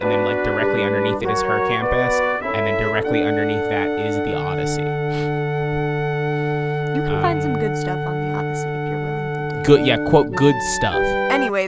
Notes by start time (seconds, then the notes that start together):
0.00 B3 D4 F#4 B4
0.59 G3 B4
1.21 F#3 F#4 A#4 C#5
1.78 B3 B4 D5
2.41 C#4 E4 A4 E5
3.02 D4 F#5
4.25 D3
9.71 D4
10.29 F#3 A5
10.90 G3 B4 G5